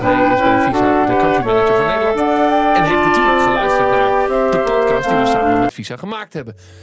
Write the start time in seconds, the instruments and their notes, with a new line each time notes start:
0.00 bassoon B3, clarinet D4, oboe B4, flute G5
0.36 bassoon C#4, clarinet E4
0.70 bassoon D4, clarinet F#4, oboe A4, flute F#5
1.07 clarinet G4, oboe B4
1.41 bassoon A3, clarinet A4, oboe C#5, flute E5
2.13 bassoon D4, oboe D5, flute F#5
2.49 flute G5
2.85 clarinet F4, flute A5
3.25 bassoon C4
3.56 bassoon B3, clarinet G4, flute G5
4.27 bassoon C4, oboe C5, flute E5
4.64 bassoon A#3
5.01 bassoon A3, clarinet C4, flute F5
5.40 clarinet D4